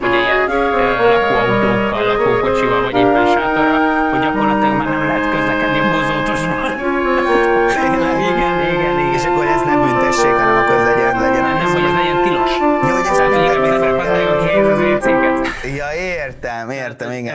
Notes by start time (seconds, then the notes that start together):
0.00 C#3 F4 G#4 C#5
0.25 F#4 D#5
0.47 C#4 G#4 C#5 F5
0.71 C4
0.97 A#3 A#4
1.20 G#3
1.42 G3 D#5
1.93 G#3 G#4 C5
2.17 A#3 C#5
2.41 C4 C5
2.92 D4 G4 A#4 F5
3.15 F4
3.37 D#4 G5
4.33 G3 A#5
4.83 G#3 C5 G#5
6.77 C#4 F4 C#5
7.03 C4
7.24 A#3 G5
7.74 C4 E4 C5
7.99 G#5
8.21 F3 F4
8.74 A5
9.17 F4
9.43 E4
9.66 D4 D5
9.94 C4
10.16 A#3 G5
10.39 A3
10.65 A#3
11.12 C4 E4 C5
11.59 F3 F4 A5
12.13 F4
12.36 E4
12.59 D4 D5
12.80 C4
13.04 B3 G4 G5
13.31 F5
13.53 C4 E5
13.80 C5
14.01 F3 A4 D5
14.52 G3 G4 B4
14.74 F4
15.00 C3 E4 G4 C5